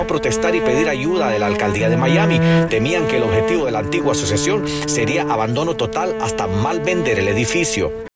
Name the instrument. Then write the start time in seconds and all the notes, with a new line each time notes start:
cello
0.00 A3
0.88 G#3
1.78 E3
2.69 A3
3.60 D3
5.37 A3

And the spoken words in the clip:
a protestar y pedir ayuda de la alcaldía de Miami. Temían que el objetivo de la antigua asociación sería abandono total hasta mal vender el edificio.